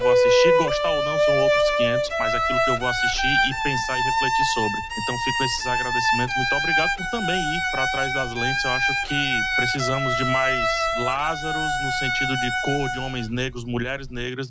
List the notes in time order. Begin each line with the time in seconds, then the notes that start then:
0.00 B4
0.67 D5
2.10 E5
2.80 F#5
3.17 G5
3.51 A5
4.89 A#5
5.59 A5
6.27 G5
6.97 F#5
8.35 G5
9.08 F#5
9.78 E5
11.18 F#5